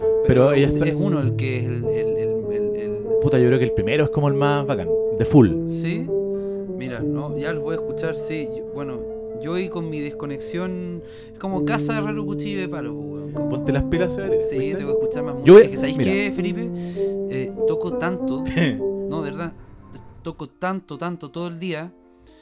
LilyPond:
\new Staff \with { instrumentName = "tuba" } { \time 4/4 \tempo 4 = 99 a4 d4 a,4 a4 | gis4 a2 gis4 | a4 e4 g4 fis8 d8 | a1~ |
a2. d4~ | d2 d'8 c'8 b8 a8 | g8 a8 b8 g8 c'4 f4 | g4 a8 b8 c'4 g4 | }